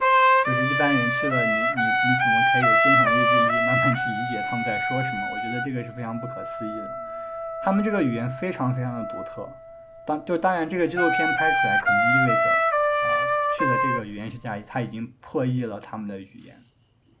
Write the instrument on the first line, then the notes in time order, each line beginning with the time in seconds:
trumpet
0.01 C5
0.44 D5
1.30 E5
1.76 F#5
2.19 G5
2.62 E5
3.05 D5
3.49 E5
3.94 F#5
5.68 E5
10.95 F#5
11.37 G5
11.85 F5
12.27 E5
12.71 D5
13.58 C5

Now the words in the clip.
就是一般人去了，你你你怎么可以有坚强的意志力，慢慢去理解他们在说什么？我觉得这个是非常不可思议的。他们这个语言非常非常的独特，当就当然这个纪录片拍出来，肯定意味着啊、去的这个语言学家他已经破译了他们的语言。